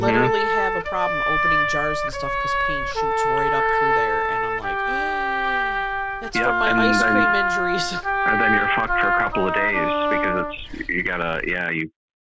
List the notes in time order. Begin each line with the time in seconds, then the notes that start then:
0.00 A4
0.84 D5
2.12 C#5
2.95 A4
4.61 G4
6.33 F4
8.02 G4
8.87 F4
9.31 D#4
9.72 D4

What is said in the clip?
literally have a problem opening jars and stuff because pain shoots right up through there, and I'm like, that's Yep, from my and ice then- cream injuries. And then you're fucked for a couple of days because it's you gotta yeah You-